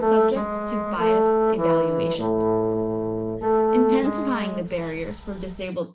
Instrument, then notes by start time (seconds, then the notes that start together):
bassoon
0.00 A3
0.35 G#3
0.98 A3
1.56 E3
2.17 A2
3.40 A3
4.01 G#3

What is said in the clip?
subject to biased evaluations. Intensifying the barriers for disabled